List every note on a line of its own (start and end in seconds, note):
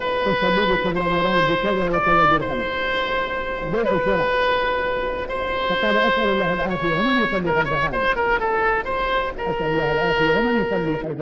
0.00 0.94 B4
0.94 1.90 C5
1.92 2.40 D5
2.40 3.84 C5
3.84 5.28 B4
5.28 6.69 C5
6.69 7.41 C#5
7.45 7.65 A#4
7.65 7.89 C#5
7.92 8.15 C5
8.15 8.39 A#4
8.39 8.84 A4
8.84 9.32 C5
9.37 11.04 A#4